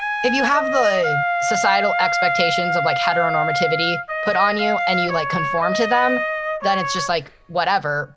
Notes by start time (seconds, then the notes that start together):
0.00 G#5
0.52 D#5
1.03 F5
4.07 D#5
4.58 F5
5.08 C#5
5.60 D#5
6.61 C#5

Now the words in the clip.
If you have the societal expectations of like heteronormativity put on you and you like conform to them, then it's just like whatever.